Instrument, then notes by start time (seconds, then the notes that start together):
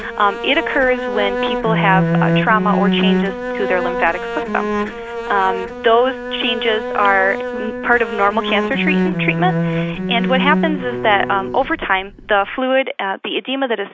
cello
0.00 A#3
0.83 B3
1.65 E3
2.48 F#3
3.26 B3
4.09 A#3
4.46 G#3
4.88 A#3
5.68 B3
7.93 A#3
8.31 G#3
8.73 F#3
9.12 E3
9.97 F#3
10.77 B2